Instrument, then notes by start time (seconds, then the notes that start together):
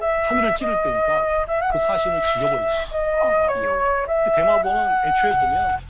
flute
0.00 E5
0.59 D#5
1.47 E5
1.61 F#5
1.71 E5
2.91 D#5
3.48 C#5
4.07 E5
4.63 F#5